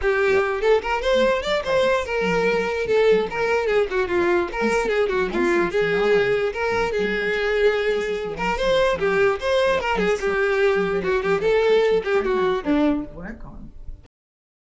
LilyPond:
\new Staff \with { instrumentName = "violin" } { \time 4/4 \tempo 4 = 147 g'4. a'8 ais'8 c''4 d''8 | c''4 ais'2 a'4 | ais'4 gis'8 fis'8 f'4 ais'4 | gis'8 fis'8 f'4 gis'2 |
ais'4 gis'2.~ | gis'8 ais'8 c''4 g'4 c''4 | ais'8 gis'8 g'2 fis'8 g'8 | a'4. g'8 fis'4 d'4 | }